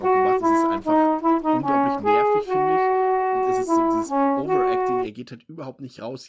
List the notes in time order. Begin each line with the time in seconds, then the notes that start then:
0.01 F#4
0.39 E4
0.84 D#4
1.20 E4
1.41 D#4
1.60 C#4
2.02 G#4
2.45 F#4
3.64 E4
4.06 C#4
4.45 F#4